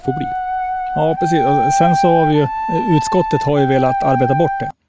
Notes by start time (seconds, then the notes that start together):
0.00 F#5
1.15 G5
2.32 A5
3.54 G5